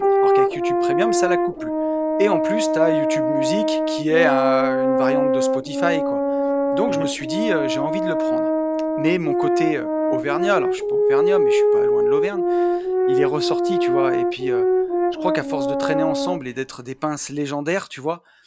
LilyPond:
\new Staff \with { instrumentName = "horn" } { \time 4/4 \tempo 4 = 117 g'4 f'2 dis'4~ | dis'1 | c'2. cis'4~ | cis'2 dis'2~ |
dis'2 f'4 dis'4 | f'8 fis'8 gis'2. | f'4 fis'4 f'2 | fis'4 f'8 dis'8 cis'2 | }